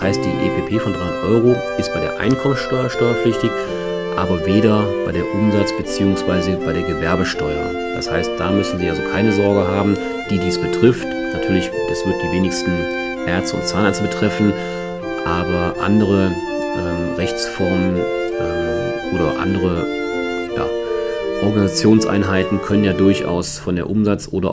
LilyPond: <<
  \new Staff \with { instrumentName = "violin" } { \time 4/4 \tempo 4 = 82 c''4 e''4 g''4 e''4 | f''8 e''8 d''2 c''4 | d''4 e''4 f''4 d''4 | g''4 f''2 g''4 |
a''4 g''4 f''2~ | f''8 g''4 a''2 g''8~ | g''8 f''8 g''2 f''4 | d''2 cis''4 d''4 | }
  \new Staff \with { instrumentName = "horn" } { \time 4/4 g'4 c''4 d''4 c''4~ | c''2 b'4 a'4 | g'2 f'2 | ais'4 c''8 ais'8 a'4 c''4~ |
c''1~ | c''2~ c''8 d''4. | c''4 d''4 c''8 ais'8 a'4 | ais'2 a'2 | }
  \new Staff \with { instrumentName = "viola" } { \time 4/4 e'4 g'2. | f'8 g'8 a'4 g'8 f'8 e'4 | d'4 c'2 ais8 c'8 | d'4 c'4 f'4 e'4 |
f'2 e'8 a'4.~ | a'8 g'4 f'2~ f'8 | e'8 f'4. e'4 f'4~ | f'4 e'4. fis'16 g'16 fis'4 | }
  \new Staff \with { instrumentName = "tuba" } { \time 4/4 c4 c'4 b4 c'8 b8 | a8 g8 f4 g4 a4 | b4 c'4 a4 ais4 | g4 a4 f4 c'8 ais8 |
a8 ais8 c'4. f4.~ | f8 e'4 f'8 e'8 d'8 c'8 ais8 | c'8 a4 ais8 c'4 d'8 c'8 | ais8 a8 g8 e8 a4 d4 | }
>>